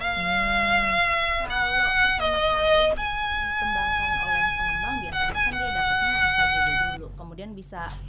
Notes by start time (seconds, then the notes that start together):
0.00 F5
1.49 F#5
2.19 D#5
2.96 G#5
5.12 F#5
5.34 G#5
5.51 F#5